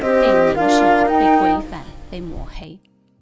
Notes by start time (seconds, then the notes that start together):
0.00 C4 G4 C5 D#5
0.53 D4 F4 A#4 F5
1.06 D#4 G5